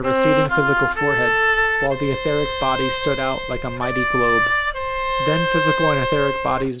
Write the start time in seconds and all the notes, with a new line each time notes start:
0.03 C4
0.48 F4
0.95 A4
1.90 C5
3.81 D5
4.74 C5